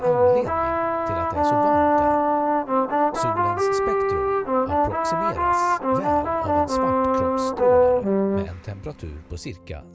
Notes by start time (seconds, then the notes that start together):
0.00 B3
0.47 E4
1.34 D4
2.66 C4
2.90 D4
3.15 E4
3.36 F4
3.56 G4
4.46 C4
4.68 D4
4.91 E4
5.36 F4
5.81 C4
6.02 D4
6.24 E4
6.46 D4
6.67 C4
7.58 B3
8.01 G3